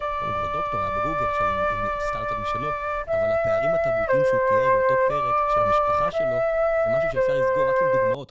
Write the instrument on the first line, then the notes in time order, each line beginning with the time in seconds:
flute
0.00 D5
3.06 E5
4.07 C5
5.09 D5
6.12 E5
7.14 C5